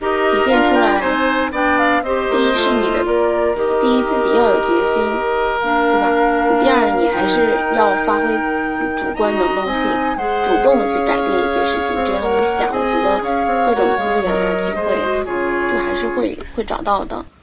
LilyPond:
<<
  \new Staff \with { instrumentName = "flute" } { \time 4/4 \tempo 4 = 118 dis''4 f''8 g''8 gis''4 g''8 f''8 | dis''2 d''4 dis''4~ | dis''2. f''4~ | f''2 g''2~ |
g''2 ais''4 gis''4 | fis''4 f''2. | fis''4 gis''4 f''4 fis''8 f''8 | dis''2 cis''2 | }
  \new Staff \with { instrumentName = "oboe" } { \time 4/4 ais'2 c''4 d''4 | c''2 ais'2~ | ais'1~ | ais'1~ |
ais'2 dis''2 | c''4 cis''2.~ | cis''4 dis''4 cis''2~ | cis''4 c''4 gis'2 | }
  \new Staff \with { instrumentName = "clarinet" } { \time 4/4 g'4 f'4 dis'4 d'4 | g'4 f'2 g'4~ | g'2. d'4~ | d'2 dis'2~ |
dis'2 fis'4 dis'4 | gis'1 | ais'4 gis'2 fis'8 gis'8 | ais'4 gis'8 fis'8 f'2 | }
  \new Staff \with { instrumentName = "bassoon" } { \time 4/4 dis'4 d'4 c'4 b4 | c'8 ais8 a4 ais4 dis4~ | dis2. ais4~ | ais2 dis2~ |
dis2 dis'4 c'4 | gis4 cis'2~ cis'8 c'8 | ais4 c'4 cis'8 c'8 ais8 gis8 | fis4 gis4 cis2 | }
>>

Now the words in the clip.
体现出来，第一是你的，第一自己要有决心，对吧？就第二，你还是要发挥主观能动性，主动的去改变一些事情。只要你想，我觉得各种资源啊、机会，就还是会会找到的。